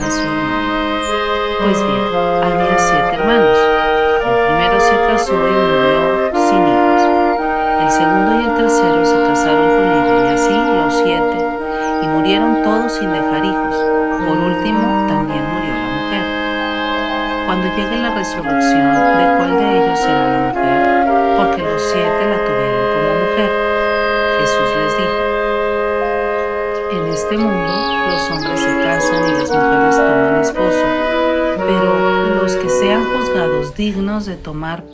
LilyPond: <<
  \new Staff \with { instrumentName = "flute" } { \time 4/4 \tempo 4 = 57 dis''2 f''4 g''4 | f''4 dis''4 f''4 g''4 | f''2. g''4~ | g''4. ais''4 gis''4.~ |
gis''4. f''4 fis''4 f''8~ | f''8 dis''2.~ dis''8~ | dis''2 gis''4 cis''4 | fis''8 e''8 dis''4 cis''4 b'4 | }
  \new Staff \with { instrumentName = "oboe" } { \time 4/4 c''2~ c''8 d''8 dis''4 | d''4 c''4 ais'2~ | ais'1~ | ais'2~ ais'8 c''4.~ |
c''4. gis'4 ais'4 gis'8 | ais'8 c''2.~ c''8~ | c''2 cis''4 gis'4 | fis'4 b'4 ais'4 b'4 | }
  \new Staff \with { instrumentName = "clarinet" } { \time 4/4 dis'4 gis'2 ais'4~ | ais'8 gis'8 g'4 f'4 dis'4 | d'2. dis'4~ | dis'1~ |
dis'4. cis'4. dis'8 f'8 | g'8 gis'2.~ gis'8~ | gis'2. e'8 dis'8 | cis'4 dis'8 e'8 fis'2 | }
  \new Staff \with { instrumentName = "bassoon" } { \time 4/4 gis4. g8 f4 dis4 | ais4 c'4 d'4 dis'4 | ais2. dis'4~ | dis'4 dis8 f8 g8 gis4.~ |
gis4. cis'8 b8 ais8 c'8 cis'8~ | cis'8 gis2.~ gis8~ | gis2 cis4 cis'8 b8 | ais4 b4 fis4 b,4 | }
>>